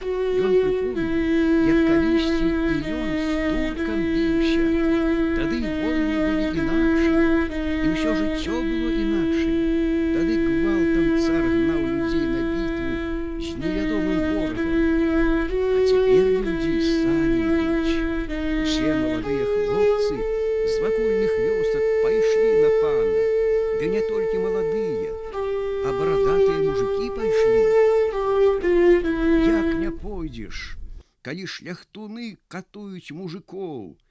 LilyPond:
\new Staff \with { instrumentName = "viola" } { \time 4/4 \tempo 4 = 64 fis'4 e'2 dis'4 | e'2 dis'4 e'4 | dis'4 e'2.~ | e'2~ e'8 dis'4 e'8~ |
e'8 fis'4 e'2 dis'8~ | dis'8 gis'4 a'2~ a'8~ | a'2. g'4~ | g'4 a'4 g'8 f'8 e'4 | }